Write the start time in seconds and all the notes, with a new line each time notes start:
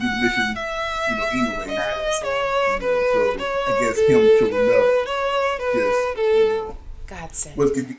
0.00 F#5
0.55 E5
1.67 D#5
2.23 C#5
2.80 B4
3.38 C#5
3.95 A4
4.51 B4
5.05 C#5
5.59 B4
6.15 A4